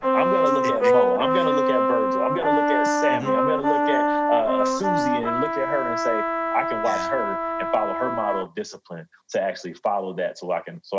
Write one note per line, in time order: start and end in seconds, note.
0.02 0.79 C4
0.79 1.20 B3
1.20 2.41 C4
2.42 3.23 D4
3.23 3.62 C4
3.62 4.43 D4
4.46 4.82 C4
4.82 5.22 D4
5.24 8.46 E4